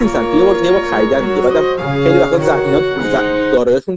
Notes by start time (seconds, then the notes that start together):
0.00 A#3 F4 A#4 C#5
0.90 G#3
1.20 F#3 F#4
1.49 C5 D#5
1.77 C#3 G#4 C#5 F5
2.37 D#3 F#4 F#5
2.99 G#3 D#4 C5